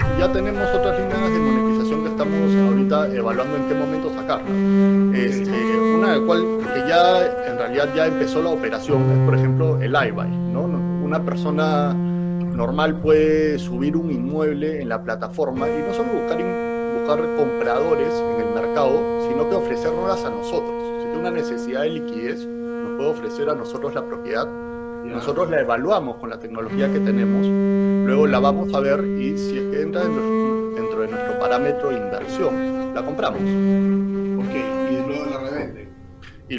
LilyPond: \new Staff \with { instrumentName = "double bass" } { \time 4/4 \tempo 4 = 54 c'8 b8 a4 g4 c'4 | g4 a4 b4 c'4 | c4 f2.~ | f2 ais2~ |
ais1~ | ais1 | g2. a4 | b4 c'4 g4 c'4 | }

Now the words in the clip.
ya tenemos otras líneas de monetización que estamos ahorita evaluando en qué momento sacarlas. Este, una de cual que ya en realidad ya empezó la operación es, por ejemplo, el iBuy, ¿no? Una persona normal puede subir un inmueble en la plataforma y no solo buscar, buscar compradores en el mercado, sino que ofrecernos a nosotros. Si tiene una necesidad de liquidez, nos puede ofrecer a nosotros la propiedad. Nosotros la evaluamos con la tecnología que tenemos, luego la vamos a ver y si es que entra dentro, de nuestro parámetro inversión, la compramos. Ok, y luego la revenden. Y